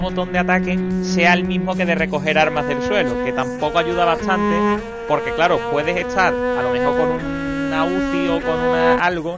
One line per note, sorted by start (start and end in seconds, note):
0.00 2.40 F#3
2.40 3.59 B3
3.59 4.19 A#3
4.20 4.78 G#3
4.78 5.98 A#3
6.00 7.20 B3
7.20 8.40 C#4
8.42 8.99 B3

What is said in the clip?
botón de ataque sea el mismo que de recoger armas del suelo, que tampoco ayuda bastante, porque claro, puedes estar a lo mejor con una UCI o con una algo,